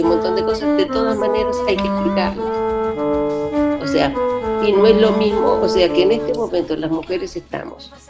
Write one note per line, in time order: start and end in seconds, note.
0.00 0.59 A3
0.59 0.87 D4
0.87 1.17 C4
1.17 1.74 B3
1.74 2.33 G3
2.36 2.94 A3
2.94 3.50 D3
3.50 3.79 D4
3.79 4.08 C#4
4.12 4.40 B3
4.40 4.69 A3
4.72 5.28 G3
5.28 5.84 A3
5.84 6.43 D3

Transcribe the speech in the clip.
un montón de cosas, de todas maneras hay que explicarlo. O sea, y no es lo mismo, o sea que en este momento las mujeres estamos